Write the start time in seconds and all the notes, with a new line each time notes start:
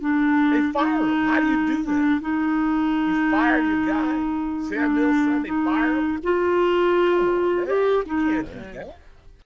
0.00 D4
0.74 D#4
1.84 D4
2.21 D#4
4.73 D4
5.45 D#4
6.23 F4
7.67 G4
8.06 D#4